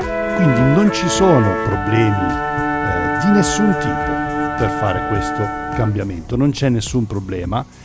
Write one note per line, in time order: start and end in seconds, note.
0.00 0.85 G#3
0.00 1.70 E4
0.00 0.86 B4
0.00 0.85 E5
0.85 1.71 A3
0.85 5.94 A4
0.85 1.69 C#5
1.69 5.93 D3
1.69 5.94 D4
1.69 5.91 F#5